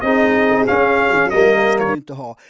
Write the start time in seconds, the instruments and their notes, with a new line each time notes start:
0.00 tuba C4, trombone D#4, horn G#4, trumpet D#5
0.67 trombone C#4, tuba C#4, trumpet F5
1.30 tuba G3, trombone A#3, horn A#4, trumpet D#5
1.79 trumpet C#5